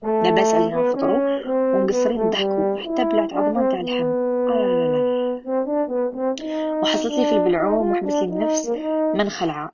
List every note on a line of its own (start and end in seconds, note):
0.02 0.72 A3
0.72 0.94 B3
0.94 1.41 C#4
1.44 1.90 C4
1.90 2.13 B3
2.14 2.35 A3
2.35 2.82 G3
2.84 3.31 E4
3.33 3.54 D4
3.54 3.77 C4
3.79 5.44 B3
5.44 5.65 C4
5.65 5.88 D4
5.88 6.11 B3
6.13 6.37 C4
6.38 7.07 D#4
7.07 7.54 D4
7.57 7.79 D#4
7.79 8.02 F4
8.04 8.27 D4
8.29 8.63 D#4
8.63 8.75 A#3
8.75 9.20 D#4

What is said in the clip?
لاباس علينا نفطروا. ومقصرين نضحكوا حتى بلعت عظمة نتاع اللحم. آه لا لا لا وحصلت لي في البلعوم وحبس لي النفس من خلعة.